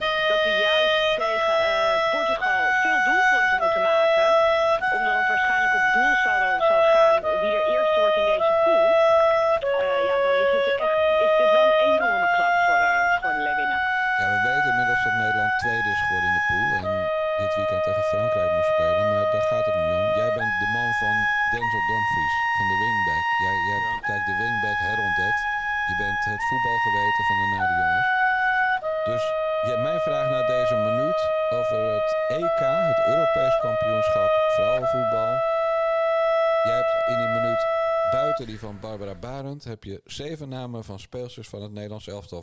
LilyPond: \new Staff \with { instrumentName = "clarinet" } { \time 4/4 \tempo 4 = 50 dis''4 e''4 fis''4 e''4 | fis''4. e''8 dis''4 e''4 | cis''4 dis''4 f''4 fis''4~ | fis''4 gis''4 dis''2~ |
dis''4 gis''4 ais''2 | gis''2 ais''4 fis''4 | dis''2. e''4 | dis''4 e''2. | }